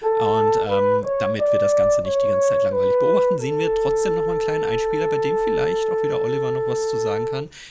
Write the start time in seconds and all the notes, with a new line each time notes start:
0.02 A4
0.68 B4
1.03 C#5
1.39 D5
2.04 C#5
2.71 B4
3.39 A4